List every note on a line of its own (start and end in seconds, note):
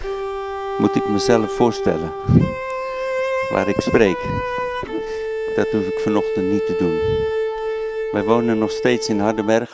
0.02 2.39 G4
2.39 4.01 C5
4.04 4.85 B4
4.87 9.53 A4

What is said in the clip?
moet ik mezelf voorstellen waar ik spreek. Dat hoef ik vanochtend niet te doen. Wij wonen nog steeds in Hardenberg,